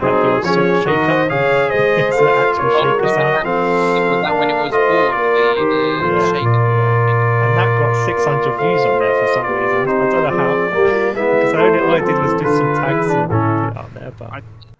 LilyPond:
<<
  \new Staff \with { instrumentName = "trumpet" } { \time 4/4 \tempo 4 = 140 gis'4 cis''4 dis''4 f''4 | dis''4 f''4 cis''4 dis''4 | f''2. dis''4 | d''4 c''2 d''4~ |
d''1 | f''4 dis''4 d''4 c''4 | d''2 e''4 c''4 | a'4 b'2 a'4 | }
  \new Staff \with { instrumentName = "horn" } { \time 4/4 dis'4 gis'4 ais'8 c''8 cis''4 | c''2 ais'2 | a'2 ais'4 c''4 | ais'2 a'4 ais'4~ |
ais'1 | c''2 g'2 | gis'4 g'8 f'8 e'2 | a'2 gis'4 e'4 | }
  \new Staff \with { instrumentName = "trombone" } { \time 4/4 c'4 cis'4 fis'4 gis'4~ | gis'4 f'2 fis'4 | c'2 d'4 f'4~ | f'4 g'4 f'2~ |
f'1~ | f'2. dis'4 | c'4 ais4 b4 a8 b8 | c'4 f'4 e'8 d'8 cis'4 | }
  \new Staff \with { instrumentName = "tuba" } { \time 4/4 fis4 f4 dis4 cis4 | gis4 a4 ais8 gis8 fis4 | f2 ais4 a4 | ais4 dis4 f4 ais,4~ |
ais,2. ais4 | a2 b4 c'4 | f4 g4 gis4 a8 g8 | f8 e8 d4 e4 a,4 | }
>>